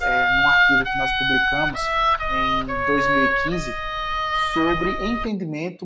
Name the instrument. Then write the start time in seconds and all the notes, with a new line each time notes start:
oboe
0.00 F5
0.84 F#5
1.74 E5
2.19 D#5
2.68 C#5
3.51 D#5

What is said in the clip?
é, num artigo que nós publicamos em 2015, sobre entendimento,